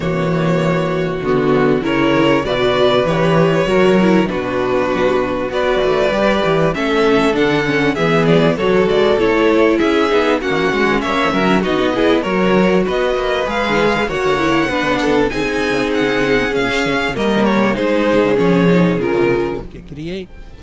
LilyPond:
<<
  \new Staff \with { instrumentName = "violin" } { \time 4/4 \tempo 4 = 98 cis''2 fis'4 cis''4 | d''4 cis''2 b'4~ | b'4 d''2 e''4 | fis''4 e''8 d''8 cis''8 d''8 cis''4 |
e''4 fis''4 e''4 dis''4 | cis''4 dis''4 f''4 fis''4~ | fis''4 gis''4 fis''4 f''4 | dis''8 cis''8 c''4 cis''4 ais'4 | }
  \new Staff \with { instrumentName = "violin" } { \time 4/4 fis'2. ais'4 | b'2 ais'4 fis'4~ | fis'4 b'2 a'4~ | a'4 gis'4 a'2 |
gis'4 fis'4 cis''8 ais'8 fis'8 gis'8 | ais'4 b'2 cis''4 | b'8 a'8 gis'2. | ais'4 gis'2. | }
  \new Staff \with { instrumentName = "viola" } { \time 4/4 ais2 b4 e'4 | fis'4 g'4 fis'8 e'8 d'4~ | d'4 fis'4 g'4 cis'4 | d'8 cis'8 b4 fis'4 e'4~ |
e'8 dis'8 cis'2 dis'8 e'8 | fis'2 gis'4 fis'8 e'8 | d'4 dis'2 cis'4 | ais4 dis'4 cis'8 dis'8 f'4 | }
  \new Staff \with { instrumentName = "cello" } { \time 4/4 e2 d4 cis4 | b,4 e4 fis4 b,4~ | b,4 b8 a8 g8 e8 a4 | d4 e4 fis8 gis8 a4 |
cis'8 b8 ais8 gis8 ais8 fis8 b4 | fis4 b8 ais8 gis4 ais4 | b4 c'2 cis'4 | g4 gis4 f4 cis4 | }
>>